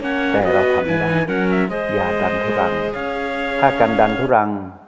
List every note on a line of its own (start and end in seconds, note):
0.00 0.42 A#3
0.00 0.40 C#4
0.00 0.43 C#5
0.00 0.43 F#5
0.40 0.86 B3
0.40 0.82 F#4
0.40 0.85 D#5
0.46 1.25 B4
0.84 1.28 E3
0.84 1.05 E4
0.84 1.28 G#5
1.05 1.26 D#4
1.25 1.68 F#3
1.25 1.68 C#4
1.25 1.67 A#4
1.25 1.49 F#5
1.50 1.69 E5
1.68 2.94 G#3
1.68 4.30 G#4
1.68 2.94 C5
1.68 2.93 D#5
2.93 4.30 C#4
2.93 4.30 C#5
2.93 4.30 F5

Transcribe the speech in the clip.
แต่เราทำไม่ได้อย่าดันทุรังถ้าการดันทุรัง